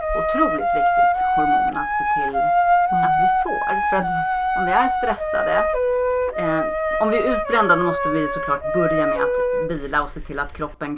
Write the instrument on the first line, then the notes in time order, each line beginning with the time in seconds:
flute
0.00 D#5
0.59 F5
1.13 F#5
1.73 G#5
2.33 F5
2.86 F#5
3.45 G#5
4.01 F#5
5.17 D#5
5.73 B4
6.31 D#5
7.45 C#5
8.60 D#5
9.15 B4